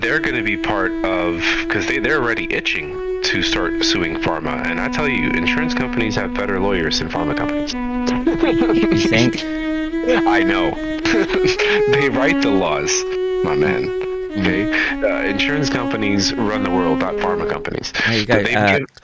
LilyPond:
\new Staff \with { instrumentName = "viola" } { \time 4/4 \tempo 4 = 109 e'1~ | e'4 fis'4 e'2 | b1~ | b4 d'4 b4 e'4~ |
e'4 dis'4 e'4. dis'8 | e'8 fis'8 gis'4 cis'4 fis'4~ | fis'2 dis'4 cis'4~ | cis'2 c'4 gis4 | }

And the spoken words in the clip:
they're going to be part of because they they're already itching to start suing pharma. And I tell you, insurance companies have better lawyers than pharma companies. You think? I know. they write the laws, my man. Mm. Okay, uh, insurance companies run the world, not pharma companies. There you go. Uh,